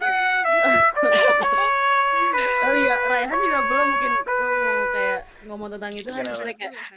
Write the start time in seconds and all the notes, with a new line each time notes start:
0.00 F#5
0.44 E5
0.95 D5
1.42 C#5
2.33 B4
3.31 C#5
4.27 B4